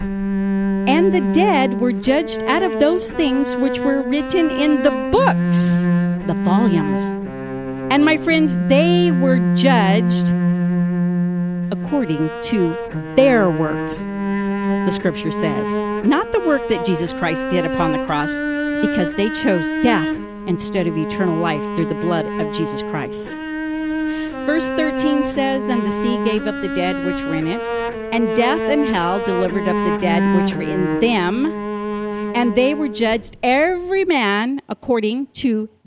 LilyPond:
\new Staff \with { instrumentName = "cello" } { \time 4/4 \tempo 4 = 58 g2 a4 b4 | c'4 f4 g4 c4 | f2.~ f8 ais8~ | ais8 dis4 g4 gis4 ais8~ |
ais8 c'4 d'4 dis'4 gis8~ | gis2~ gis8 dis'4 c'8~ | c'8 gis4 cis'4 ais8 a4 | ais8 gis8 g8 dis8 gis2 | }